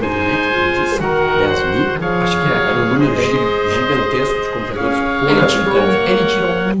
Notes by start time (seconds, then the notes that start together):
0.00 G#3 D#4 C5 G#5
0.51 F4
0.97 D#3 F#4 A#4 F#5
1.49 C5
1.99 F3 G#4 C#5 F5
2.49 F#3
2.98 G#3 C5 D#5
4.74 C#4 C#5 F5
5.26 C4
5.73 A#3 A#4 F#5